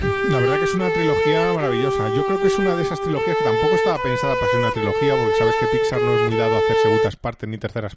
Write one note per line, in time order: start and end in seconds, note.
0.01 0.79 G4
0.79 1.58 A4
1.60 3.15 G4
3.15 3.94 A4
3.95 4.74 B4
4.74 5.92 A4
5.93 6.31 G#4
6.31 7.09 A4